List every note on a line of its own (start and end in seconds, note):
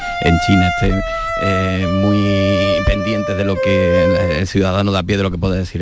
0.00 0.88 F5
0.89 1.77 E5
1.80 3.55 D5
3.55 4.43 C5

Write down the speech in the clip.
en China esté eh, muy pendiente de lo que el ciudadano da pie de lo que puede decir